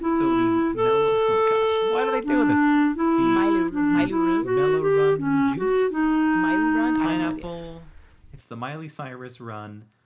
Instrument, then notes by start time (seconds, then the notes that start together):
clarinet
0.00 E4
0.74 A4
2.23 D4
2.95 E4
3.71 D4
4.08 E4
4.44 F#4
4.80 G4
5.18 C#4
5.57 F#4
5.90 D#4